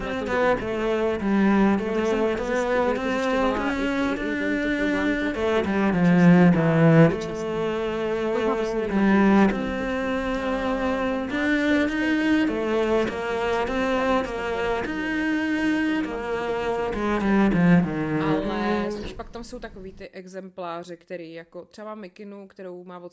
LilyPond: \new Staff \with { instrumentName = "cello" } { \time 4/4 \tempo 4 = 101 c'8 b8 a4 g4 a4 | b4 c'4 cis'4 d'4~ | d'4 a8 g8 f4 e4 | a2. g4 |
c'2. d'4 | dis'4 a4 ais4 c'4 | ais4 dis'2 ais4~ | ais8 gis8 g8 f8 dis4 gis4 | }